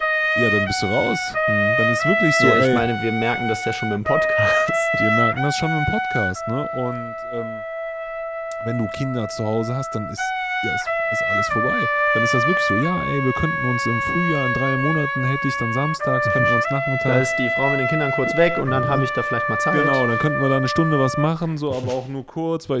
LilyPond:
\new Staff \with { instrumentName = "trumpet" } { \time 4/4 \tempo 4 = 90 dis''4 fis''4 dis''4 e''4 | fis''2 dis''4 e''4 | fis''4. e''2~ e''8~ | e''2.~ e''16 fis''8.~ |
fis''16 e''4 d''2 cis''8.~ | cis''1 | d''4 e''2. | d''1 | }